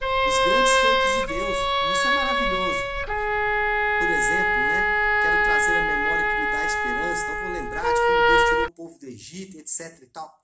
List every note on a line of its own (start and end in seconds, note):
0.01 1.27 C5
1.27 3.07 C#5
3.07 7.83 G#4
7.83 8.67 A#4